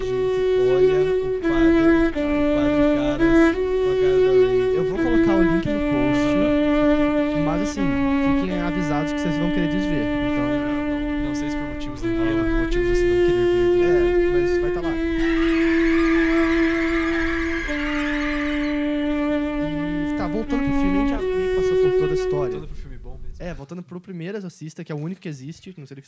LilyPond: \new Staff \with { instrumentName = "viola" } { \time 4/4 \tempo 4 = 85 fis'2 e'4 d'4~ | d'8 e'8 fis'2 e'4 | d'2. cis'4 | d'1~ |
d'4 e'4 f'2~ | f'4 e'2.~ | e'4 d'2.~ | d'4 cis'4 fis'2 | }